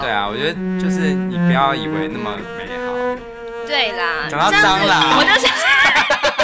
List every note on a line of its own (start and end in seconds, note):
0.00 0.25 A#3
0.27 0.54 G#3
0.54 1.32 F#3
1.32 1.58 F3
1.58 2.11 D#3
2.11 2.38 G#3
2.40 2.66 A#3
2.67 3.17 B3
3.17 4.23 A#3
4.23 5.29 D#3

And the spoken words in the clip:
对啊，我觉得就是你不要以为那么美好。对啦。讲到蟑螂，我就想，